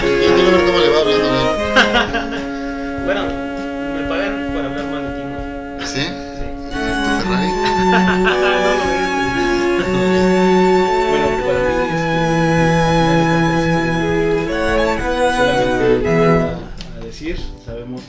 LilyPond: <<
  \new Staff \with { instrumentName = "violin" } { \time 4/4 \tempo 4 = 116 cis''2 dis''2 | f''1~ | f''1~ | f''4 fis''4 a''2 |
gis''2. a''4~ | a''2~ a''8 gis''4.~ | gis''1 | fis''8 gis''16 a''16 fis''2 e''4 | }
  \new Staff \with { instrumentName = "violin" } { \time 4/4 gis'4 ais'4 gis'8 ais'8 c''4 | cis''1~ | cis''1~ | cis''1 |
d''4 cis''2.~ | cis''2 b'2~ | b'2. gis'4 | cis''4 b'4. a'8 gis'4 | }
  \new Staff \with { instrumentName = "viola" } { \time 4/4 f'2 dis'4 gis'4~ | gis'1~ | gis'1~ | gis'4 cis'4 fis'2~ |
fis'2 f'4 fis'4~ | fis'2. e'4~ | e'1~ | e'2 dis'4 b4 | }
  \new Staff \with { instrumentName = "cello" } { \time 4/4 cis'8 c'8 ais4 c'4 gis4 | cis'1~ | cis'1~ | cis'4 a8 gis8 fis8 gis8 fis4 |
b4 cis'2 fis4~ | fis4 a4 b4 e4~ | e1 | a4 b4 b,4 e4 | }
>>